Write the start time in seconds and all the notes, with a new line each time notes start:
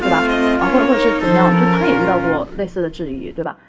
0.00 A3 C4 F4 F5
0.28 D#5
0.59 A#3 C#4 C#5
0.91 D#4 A#4
1.20 F3 A4 C5
1.50 C#4 A#4
1.82 A#2 F4